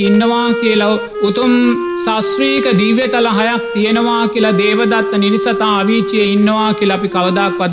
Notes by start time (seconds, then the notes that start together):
0.00 A#4
1.10 G#4
1.60 F4
2.17 G4
3.00 G#4
3.30 A#4
3.82 G#4
4.35 G4
6.53 G#4
7.08 F4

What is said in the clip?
ඉන්නවා කියලව උතුම් සස්්‍රීක දීවතල හයක් තියෙනවා කියලා දේවදත්ත නිරිසතා අවිචිය ඉන්නවා කියල අපි කවදක්වත්